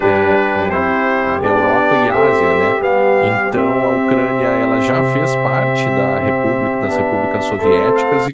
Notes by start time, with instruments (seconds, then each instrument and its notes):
0.00 tuba G3, trombone D4, horn G4, trumpet B4
0.69 tuba C4, trombone E4, trumpet C5
1.42 tuba B3, trombone D4, trumpet D5
2.11 tuba A3, trombone C4, trumpet E5
2.80 tuba G3, trombone B3, trumpet F5
3.53 tuba C4, trombone C4, trumpet E5
4.92 tuba C3
6.19 tuba C4
6.87 tuba B3, trombone D4
7.57 tuba A3, trombone C4, horn A4
7.95 trumpet F5